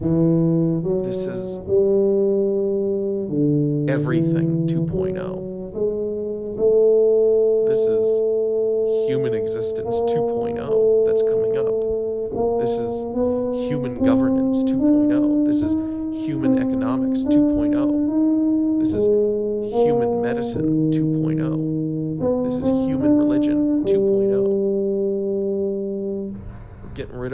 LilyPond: \new Staff \with { instrumentName = "tuba" } { \time 4/4 \tempo 4 = 73 e4 fis4 g2 | d4 e4 fis4 gis4 | a1 | ais4 a2 ais4 |
b4 c'4 d'4 dis'4 | c'4 d'4 dis'4 gis4 | ais4 dis2 b8 c'8 | d'4 g2. | }